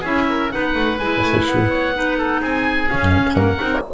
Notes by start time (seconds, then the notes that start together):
0.00 C#4 E4 G#4 E5
0.29 A#4
0.50 B3 D#4 B4 F#5
0.74 A3
0.98 G#3 E4 G#5
1.22 A3
1.45 B3 F#5
1.69 C#5
1.94 D#4 B4
2.17 A4
2.41 C4 G#4 G#5
2.88 C#4 F5
3.33 A#3 A#4 F#5
3.57 C4 D#4